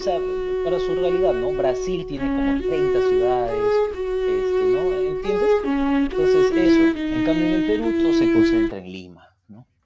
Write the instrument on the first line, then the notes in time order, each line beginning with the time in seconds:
viola
0.00 F#4
2.18 C#4
2.60 F#4
3.47 G#4
3.94 F#4
5.23 G#4
5.64 C#4
6.11 F#4
6.51 E4
6.94 D#4
7.83 E4